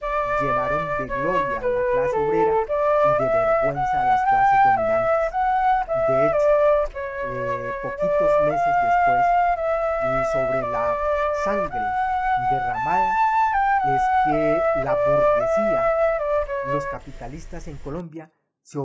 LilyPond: \new Staff \with { instrumentName = "flute" } { \time 4/4 \tempo 4 = 113 d''2 cis''4 b'4 | a'4 d''4 e''4 fis''4 | g''4 e''4 fis''4 e''4 | d''4 cis''2 d''4 |
f''2 e''2 | d''2 fis''2 | a''4. g''8 fis''4 e''4 | d''4 e''4. d''8 cis''4 | }